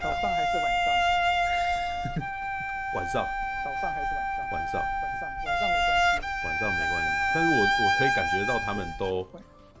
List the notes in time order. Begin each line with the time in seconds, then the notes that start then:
0.00 F5
2.19 G5
5.45 F5
6.22 G5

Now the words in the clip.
早上还是晚上？晚上。早上还是晚上？晚上，晚上，晚上没关系。晚上没关系，但是我我可以感觉到他们都，